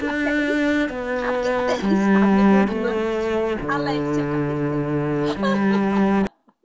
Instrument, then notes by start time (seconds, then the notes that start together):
cello
0.00 D4
0.89 B3
1.81 G3
2.67 A3
3.61 D3
5.36 G3